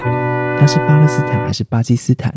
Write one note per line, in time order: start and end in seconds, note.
0.00 1.52 B2
0.00 1.52 D4
0.00 1.52 F#4
0.00 1.52 B4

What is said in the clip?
它是巴勒斯坦还是巴基斯坦？